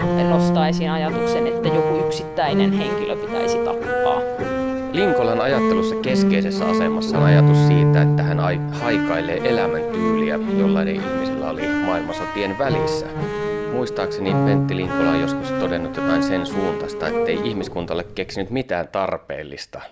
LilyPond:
\new Staff \with { instrumentName = "double bass" } { \time 4/4 \tempo 4 = 109 f2 ais4 dis4~ | dis8 g8 gis4 ais4 b4 | c'4 b4 a4 g4 | a4 d2. |
d'4 ais4 a4 g4 | c'4 d'4 dis'4 dis4 | gis2 cis4 cis'4 | c'4 cis'4 gis4 ais8 gis8 | }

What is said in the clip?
nostaa esiin ajatuksen, että joku yksittäinen henkilö pitäisi tappaa. Linkolan ajattelussa keskeisessä asemassa on ajatus siitä, että hän haikailee elämäntyyliä, jollainen ihmisellä oli maailmansotien välissä. Muistaakseni Pentti Linkola on joskus todennut jotain sen suuntaista, ettei ihmiskunta ole keksinyt mitään tarpeellista